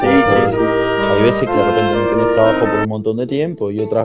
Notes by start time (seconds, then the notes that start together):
0.00 A#3 A#4 D5 F5
0.27 G#4
0.49 D#3 G4 A#4 D#5
0.96 G3
1.45 A3 F4 C5 F5
1.91 A#3 D5
2.17 A#4
2.37 C4 D#4 D#5
2.64 A4